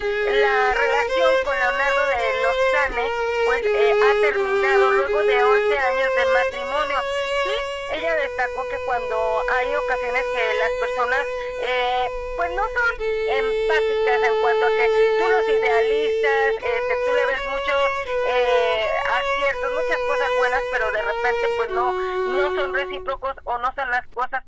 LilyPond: \new Staff \with { instrumentName = "violin" } { \time 4/4 \tempo 4 = 83 gis'4 ais'8 c''8 cis''4 c''4 | ais'4 gis'4 g'4 gis'4 | c''4 cis''2 b'4~ | b'1~ |
b'2 a'2~ | a'2. b'4 | cis''4 b'4 cis''4 b'4~ | b'4 ais'4 fis'2 | }